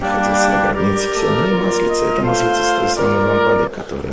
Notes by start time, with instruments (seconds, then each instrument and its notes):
0.00 bassoon G3, clarinet A#3, oboe D4, flute G4
0.72 clarinet G4, oboe A#4, flute D5
1.13 bassoon A3
1.48 bassoon A#3, clarinet F4
1.87 flute D#5
2.21 bassoon A3, oboe C5, flute F5
2.95 bassoon A#3, oboe A#4, flute D5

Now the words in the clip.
находился на гробнице Ксении. И маслица. Это маслица с той самой лампады, которая